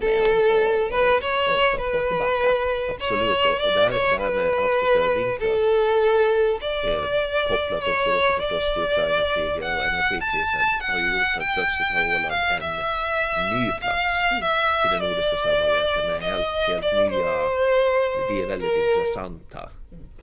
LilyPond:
\new Staff \with { instrumentName = "violin" } { \time 4/4 \tempo 4 = 100 a'4. b'8 cis''4 b'4~ | b'4 cis''4 d''8 cis''8 b'4~ | b'4 a'2 d''4~ | d''4 cis''4 d''2 |
fis''4 a''4 fis''4 g''4~ | g''8 f''8 e''2 f''4 | e''4 d''2 dis''4 | d''8 c''2~ c''8 ais'4 | }